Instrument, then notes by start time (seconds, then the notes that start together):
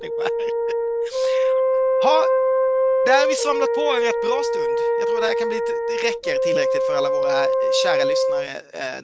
horn
0.00 A#4
1.12 C5
3.38 A#4
6.23 C5